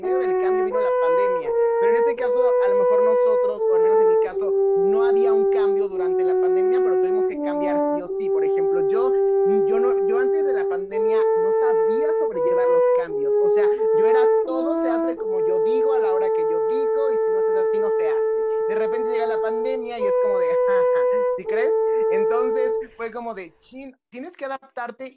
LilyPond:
\new Staff \with { instrumentName = "horn" } { \time 4/4 \tempo 4 = 84 fis'4 b'4 ais'4 b'4~ | b'4 a'4 g'2~ | g'16 fis'2 d'4 g'8.~ | g'2.~ g'16 a'8.~ |
a'4~ a'16 b'4 gis'4 a'8.~ | a'16 e'4 a'2~ a'8.~ | a'1 | b'2 a'2 | }